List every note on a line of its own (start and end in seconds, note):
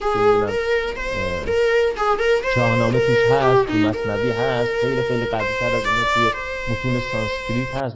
0.00 0.48 G#4
0.48 0.95 A#4
0.95 1.44 C5
1.46 1.95 A#4
1.96 2.18 G#4
2.18 2.43 A#4
2.43 2.91 C5
2.93 3.41 A#4
3.41 3.65 G4
3.68 3.92 D#4
3.93 5.39 A#4
5.39 5.84 C5
5.84 6.32 D5
6.32 7.79 C5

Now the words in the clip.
چه می‌دونم شاهنامه توش هست تو مثنوی هست خیلی خیلی قبلتر از اینا توی متون سانسکریت هست.